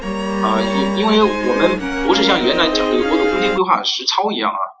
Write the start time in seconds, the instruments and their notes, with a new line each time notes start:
0.00 cello G3, viola A#3, violin C#5 A#5
1.19 cello G#3, viola D#4, violin C5 G#5
1.77 cello A#3, viola C#4, violin A#4 F#5
2.12 violin F5
2.39 cello C4, viola D#4, violin D#5
2.70 violin G#4
2.99 cello C#4, violin F5
3.29 cello C4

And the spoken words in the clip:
啊，因因为我们不是像原来讲这个国土空间规划实操一样啊，